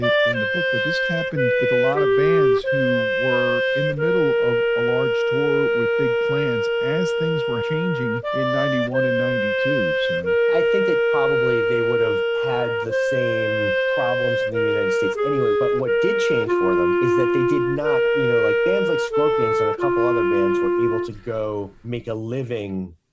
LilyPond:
\new Staff \with { instrumentName = "clarinet" } { \time 4/4 \tempo 4 = 91 d''8 c''4. b'4 g'4 | c''2 ais'2~ | ais'1~ | ais'8 d''4 c''2 ais'8~ |
ais'2.~ ais'8 c''8~ | c''2 ais'4 gis'4 | ais'4 f'2 ais'4~ | ais'4 a'4 f'2 | }